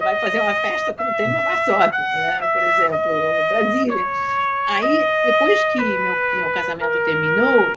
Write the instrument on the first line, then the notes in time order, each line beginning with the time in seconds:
trumpet
0.00 D#5
0.98 E5
1.92 F#5
2.40 E5
2.91 D#5
3.88 C#5
4.81 D#5
5.78 B4
6.80 A#4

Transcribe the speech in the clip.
vai fazer uma festa com o tema Varsóvia, né? por exemplo, Brasília. Aí, depois que meu, meu casamento terminou